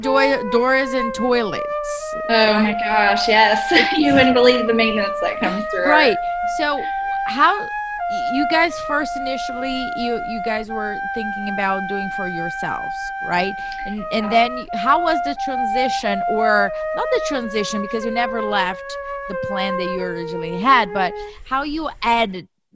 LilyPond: \new Staff \with { instrumentName = "flute" } { \time 4/4 \tempo 4 = 90 a'8 b'8 c''4 d''4 dis''4 | f''4 g''4 f''8 dis''8 d''4 | dis''4 f''4 g''4 gis''4 | f''4 dis''8 f''2~ f''8 |
g''1~ | g''4 dis''4 f''4 g''4 | f''4 dis''4 cis''4 c''4 | cis''4 c''4 ais'4 gis'4 | }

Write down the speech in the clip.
do- doors and toilets. Oh my gosh, yes. you wouldn't believe the maintenance that comes through. Right. So, how you guys first initially you you guys were thinking about doing for yourselves, right? And and yeah. then how was the transition or not the transition because you never left the plan that you originally had, but how you add